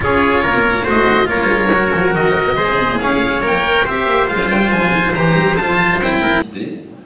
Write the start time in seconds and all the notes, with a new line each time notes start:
0.00 C#4 F4 G#4 C#5
0.42 A#3 A#4
0.83 A3 F#4 C5 D#5
1.25 A#3 F4 A#4 C#5
1.49 G#3
1.70 F#3 F#4
1.94 F3
2.14 D#3 D#5
2.56 G#3 G#4 C5
2.99 C#4 C#5 F5
3.41 A#3 A#4 G5
3.84 C4 G4 C5 E5
4.05 A#3
4.27 G#3 F4 F5
4.50 G3 G5
4.70 F3 G#5
5.14 E3 G4 A#5
5.56 F3 F4 A5
5.98 C4 E4 G5
6.21 A#4